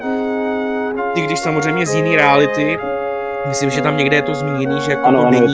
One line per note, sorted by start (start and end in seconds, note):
0.00 0.94 C4
0.00 0.93 D#4
0.00 1.39 G#4
0.00 0.92 F#5
0.94 1.85 C#4
0.94 1.41 F4
0.94 1.85 F5
1.41 1.86 F#4
1.41 1.86 A#4
1.85 2.77 G#3
1.85 4.62 G#4
1.85 2.78 C5
1.85 2.77 D#5
2.78 3.71 C#4
2.78 5.53 C#5
2.78 4.62 F5
3.71 4.62 B3
4.62 5.53 A#3
4.62 5.53 C#4
4.62 5.53 F#5